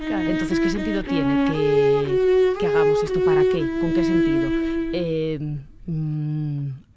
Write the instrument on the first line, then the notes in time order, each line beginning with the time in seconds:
viola
0.00 D#4
0.49 E4
0.76 D#4
1.06 C#4
1.54 G#4
2.06 F#4
2.55 G#4
3.07 F#4
3.58 E4